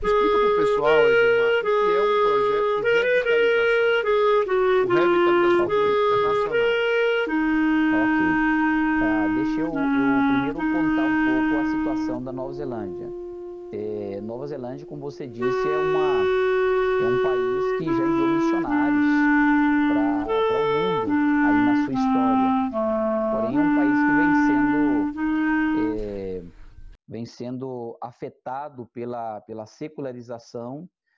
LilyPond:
\new Staff \with { instrumentName = "clarinet" } { \time 4/4 \tempo 4 = 74 gis'4 ais'4 gis'4. ais'16 b'16 | ais'4 gis'8 fis'8 f'4 gis'4 | ais'4 dis'2. | cis'4 dis'2 f'4~ |
f'2. fis'4~ | fis'2 e'4 d'4~ | d'4 a'4 d'4 c'4 | a4 d'2 dis'4 | }